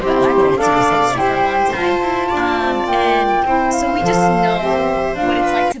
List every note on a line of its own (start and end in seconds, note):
0.00 0.58 C4
0.00 0.55 E4
0.00 0.59 G4
0.00 0.57 C5
0.55 1.11 D4
0.55 1.12 A4
0.55 1.14 F5
0.61 1.18 D5
1.11 1.69 E4
1.11 1.73 G4
1.11 1.73 G5
1.18 2.28 C5
1.75 2.01 F4
1.75 3.45 F4
1.75 2.87 A5
2.01 2.30 E4
2.28 2.61 D4
2.28 3.42 D5
2.61 2.86 C4
2.86 3.42 A#3
2.86 3.72 G5
3.42 4.00 C4
3.42 4.01 E4
3.42 5.43 C5
3.72 4.58 F5
4.01 4.58 F3
4.01 4.58 A4
4.58 5.14 C4
4.58 5.16 G4
4.58 5.15 E5
5.14 5.71 D4
5.14 5.72 F4
5.14 5.72 F5
5.43 5.72 B4